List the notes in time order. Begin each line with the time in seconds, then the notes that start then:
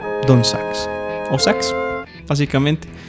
0.00 G#3 D#4 C5 G#5
1.37 A3 C4 F5